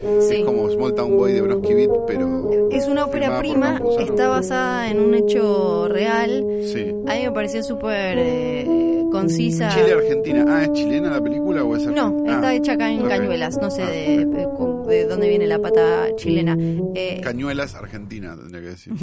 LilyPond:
\new Staff \with { instrumentName = "tuba" } { \time 4/4 \tempo 4 = 111 gis2 g4 gis8 ais8 | c'8 gis8 cis'4. c'8 ais8 gis8 | fis4 gis2.~ | gis4 cis'2 b4 |
e'4 e4 a4 d'4~ | d'1 | b4 cis'4 d'8 cis'8 b8 a8 | gis4 a4 e4 fis4 | }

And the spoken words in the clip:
Sí. Es como Small Town Boy de Bronski Beat, pero... Es una ópera prima, está basada en un hecho real. Sí. A mí me pareció súper eh, concisa. Chile-Argentina. Ah, ¿es chilena la película o es No, argentina? está Ah, hecha acá en. Cañuelas, no sé Ah, de, de dónde viene la pata chilena. Eh, Cañuelas, Argentina, tendría que decir.